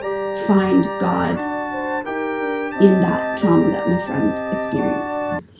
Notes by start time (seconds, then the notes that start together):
0.00 G3 G4 D5 A#5
1.34 D4 F#4 A5
1.71 C5
2.04 D#4 G4 A#4 G5
2.40 D4
2.71 C4 D#5 A5
3.40 G3 D5 A#5
4.06 C4 D#5 A5
4.74 D4 F#4 D5